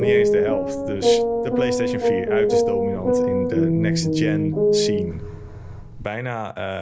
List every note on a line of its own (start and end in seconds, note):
0.00 0.47 G#3
0.47 0.97 C#4
1.02 1.50 A#3
1.50 2.01 B3
2.01 2.26 A#3
2.26 2.49 G#3
2.49 2.99 A#3
3.04 3.52 B3
3.52 4.02 E3
4.02 4.52 D#3
4.55 5.05 G#3